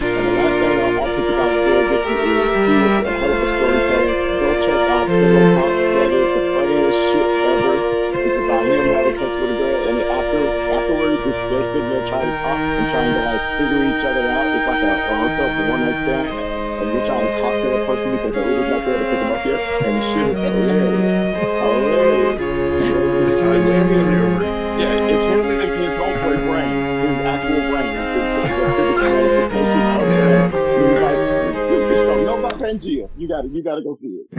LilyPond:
<<
  \new Staff \with { instrumentName = "violin" } { \time 4/4 \tempo 4 = 59 ais'4 d''4 e''4 f''4 | d''4 c''4 d''2 | c''4 d''2. | g''1 |
dis''2 f''2 | dis''2 cis''2 | dis''4 f''2.~ | f''4 dis''8 cis''8 c''8 cis''8 c''4 | }
  \new Staff \with { instrumentName = "violin" } { \time 4/4 f'4 ais'2 c''4~ | c''8 ais'8 a'8 c''4 ais'4. | c''4 ais'2.~ | ais'1 |
c''2 cis''2~ | cis''4 c''4 gis'2~ | gis'1 | cis''8 c''8 ais'8 gis'8 g'4 gis'4 | }
  \new Staff \with { instrumentName = "viola" } { \time 4/4 d'4 f'4 g'4 f'4~ | f'1~ | f'1 | dis'1~ |
dis'4 gis'2 ais'4~ | ais'4 gis'8 fis'8 f'2 | c'4 cis'2~ cis'8 dis'8 | f'4 ais4 dis'2 | }
  \new Staff \with { instrumentName = "cello" } { \time 4/4 ais,4 ais4 a8 g8 a4 | ais4 f8 a8 ais2 | a4 ais2 ais,4 | dis4 dis'2 dis4 |
gis2 cis'8 c'8 ais8 gis8 | fis4 gis4 cis4 f4 | gis4 cis'4 cis4 cis'8 c'8 | ais8 gis8 g8 f8 dis4 gis4 | }
>>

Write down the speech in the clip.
And the last thing I'll, I'll pitch about Lil Dicky is he is a hell of a storyteller. Go check out Pillow Talks. That is the funniest shit ever. It's about him having sex with a girl, and after afterwards, it's, they're sitting there trying to talk and trying to like figure each other out. It's like a, a hookup, a one night stand, and you're trying to talk to that person because their Uber's not there to pick them up yet. And the shit is hilarious, hilarious. They're The time it's waiting him for and- the Uber. yeah, it's him in his homeboy brain, his actual brain. It's, it's a physical manifestation of Yeah. brain. And he's Right. like, this bitch don't know about Pangea. You gotta, you gotta go see it.